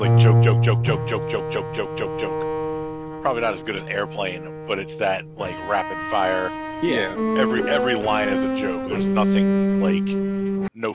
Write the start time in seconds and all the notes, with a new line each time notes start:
0.00 A#2
0.86 D#3
5.44 D#4
7.15 A3
7.59 B3
8.04 C4
8.93 G3